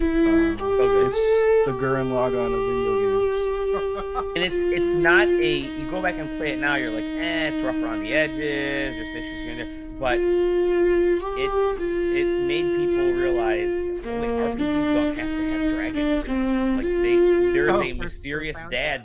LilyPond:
\new Staff \with { instrumentName = "viola" } { \time 4/4 \tempo 4 = 107 e'4 g'4 a'4 g'4~ | g'1 | f'2 dis'2~ | dis'1~ |
dis'2 f'2 | g'4 f'2.~ | f'4 ais4 d'4 dis'4~ | dis'8 d'8 c'4 f'2 | }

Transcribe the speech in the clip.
Uh, So good. It's the Gurren Lagann of video games. and it's it's not a you go back and play it now you're like eh it's rough around the edges there's issues here and there but it it made people realize oh wait rpgs don't have to have dragons in them like they there's Oh, a mysterious dad yeah.